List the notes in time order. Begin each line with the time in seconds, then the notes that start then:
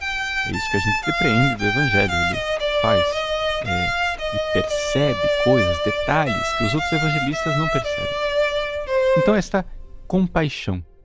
0.00 G5
0.53 A5
1.02 F5
1.59 G5
2.08 F5
2.32 D#5
2.60 D5
3.12 D#5
3.65 F5
4.18 D#5
4.69 D5
6.25 E5
6.77 F5
7.32 E5
7.84 D5
8.86 C5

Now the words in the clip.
É isso que a gente depreende do evangelho. Ele faz, é, ele percebe coisas, detalhes que os outros evangelistas não percebem. Então, esta compaixão